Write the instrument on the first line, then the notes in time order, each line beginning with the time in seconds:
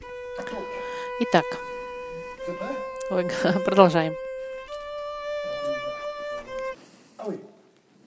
violin
0.02 B4
2.37 C5
4.67 D5
6.46 C5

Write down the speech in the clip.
Итак, продолжаем.